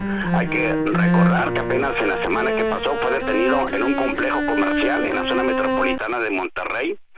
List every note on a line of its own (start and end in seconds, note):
0.00 0.22 G3
0.24 0.44 F3
0.44 0.90 D#3
0.93 1.37 F3
1.37 1.83 A#2
1.84 2.30 A#3
2.31 2.76 A3
2.76 3.21 A#3
3.21 3.67 C4
3.69 4.16 C#4
4.17 5.10 D4
5.11 5.98 C4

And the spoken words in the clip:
Hay que recordar que apenas en la semana que pasó fue detenido en un complejo comercial en la zona metropolitana de Monterrey,